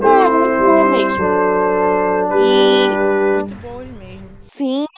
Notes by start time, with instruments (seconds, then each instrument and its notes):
0.00 tuba A3, trombone C4, horn E4, trumpet C5
0.58 tuba G3
1.17 tuba F#3, trombone D4, horn A4
2.29 tuba G3, horn G4, trumpet B4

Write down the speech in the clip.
boa, muito boa mesmo. E São muito boas mesmo. sim,